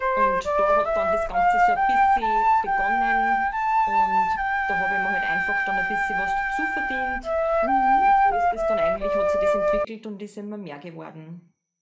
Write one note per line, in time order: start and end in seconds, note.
0.00 0.44 C5
0.44 0.84 D5
0.84 1.28 E5
1.32 1.75 F5
1.75 2.19 G5
2.21 2.64 A5
2.65 3.52 G5
3.52 4.37 A5
4.37 7.22 G5
7.23 7.67 E5
7.67 8.31 G5
8.31 8.53 F5
8.55 8.99 E5
9.00 9.85 D5